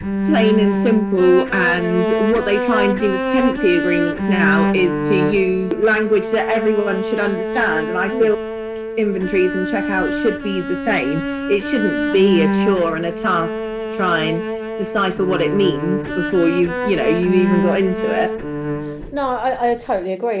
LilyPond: \new Staff \with { instrumentName = "cello" } { \time 4/4 \tempo 4 = 101 g2 c'8 b8 a4 | b4 c'4 d'4 g4 | d4 a2.~ | a2.~ a8 d'8~ |
d'4. cis'2 d'8~ | d'8 g4 a2~ a8~ | a4. d4. d'8 cis'8 | b8 a8 g4 a4 d4 | }